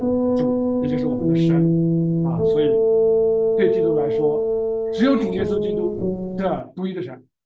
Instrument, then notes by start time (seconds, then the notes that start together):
tuba
0.00 B3
1.19 E3
2.37 A3
5.38 G#3
6.00 F#3